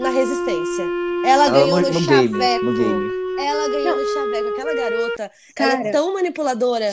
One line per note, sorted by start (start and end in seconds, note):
0.00 2.29 F4
2.29 3.45 F#4
3.47 4.62 G#4
4.62 5.17 A#4